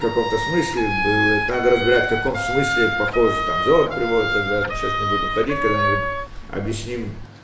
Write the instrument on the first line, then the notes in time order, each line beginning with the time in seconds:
oboe
0.00 A#5
0.77 G#5
1.52 F#5
2.33 F5
3.12 D#5
3.90 F5
4.69 D#5
5.48 C#5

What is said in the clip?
каком-то смысле, надо разбирать, в каком смысле похоже, там Зор приводит, сейчас не будем ходить, когда-нибудь объясним,